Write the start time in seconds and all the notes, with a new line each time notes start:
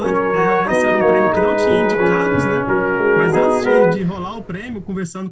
0.00 F#3 C#4 A#4 C#5
0.36 F#4
0.66 B3 D#4 F#4 D#5
1.00 A#3 C#5
1.31 G#3 G#4 B4
1.69 F#3
1.98 F3 C#4
2.33 C#3
2.66 F#3 F#4 A#4
2.98 G#3
3.32 B3 D#4 G#4
3.62 G#3 B3 A#4
3.80 B4